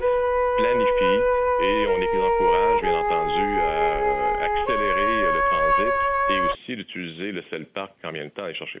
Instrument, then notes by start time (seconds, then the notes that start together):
flute
0.00 B4
1.86 A#4
2.81 G#4
4.66 C#5